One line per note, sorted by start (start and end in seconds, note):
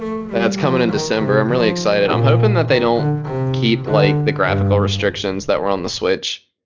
0.00 0.29 A3
0.29 0.59 G3
0.60 0.90 F3
0.92 1.19 D#3
1.19 1.49 C3
1.49 2.08 F3
2.11 2.69 A#2
2.69 2.96 D#3
2.96 3.26 D3
3.27 3.87 C3
3.87 4.46 D3
4.46 5.05 G2